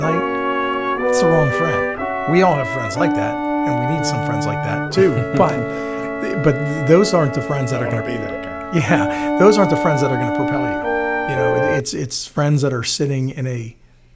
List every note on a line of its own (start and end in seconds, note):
0.00 0.97 A#3
0.00 0.99 C#4
0.00 1.48 F#4
0.00 0.97 C#5
0.97 1.95 B3
0.97 1.48 B3
0.97 1.96 D5
1.48 1.97 G4
1.48 1.95 B4
1.95 2.95 C#4
1.95 2.49 F#4
1.95 10.81 A4
1.95 2.95 E5
2.49 2.93 E4
2.93 4.90 D4
2.93 3.94 D4
2.93 4.93 F#5
3.97 4.94 D3
4.93 8.86 A3
4.93 8.86 C#4
4.93 8.86 E5
8.86 10.82 D4
8.86 11.80 D4
8.86 10.83 F#5
10.81 11.31 A#3
10.81 11.31 A#4
10.81 11.80 G5
11.33 11.80 A3
11.33 11.80 C5